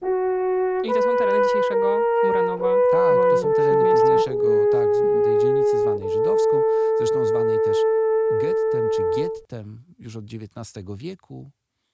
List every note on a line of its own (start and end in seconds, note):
0.02 0.87 F#4
0.87 1.71 B4
1.71 2.57 A#4
2.59 3.41 B4
3.41 4.27 A4
4.29 6.00 G#4
6.01 9.44 A4